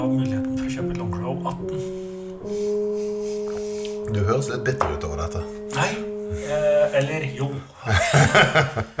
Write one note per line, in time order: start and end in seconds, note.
0.00 0.78 C4
0.78 1.58 F3
1.60 2.40 F#3
2.43 7.59 G#3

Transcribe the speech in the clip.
av muligheten for å kjøpe Longrow 18. Du høres litt bitter ut over dette. Nei. Eh, eller jo.